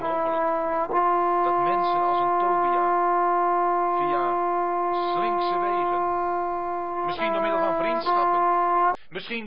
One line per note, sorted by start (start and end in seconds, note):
0.00 0.90 E4
0.91 7.17 F4
7.17 8.05 E4
8.05 8.94 F4